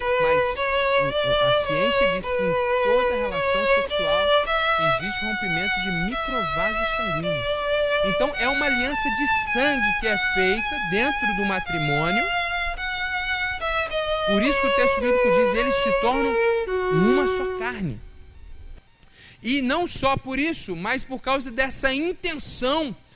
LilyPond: \new Staff \with { instrumentName = "violin" } { \time 4/4 \tempo 4 = 108 b'4 cis''4 d''4 cis''4 | b'2 cis''4 d''4 | e''4 fis''2 e''4~ | e''4 d''2 fis''4 |
a''4 gis''4 fis''4 gis''4~ | gis''4 f''2 fis''4~ | fis''8 e''8 dis''4 cis''4 b'4 | cis''4 ais'4 fis'2 | }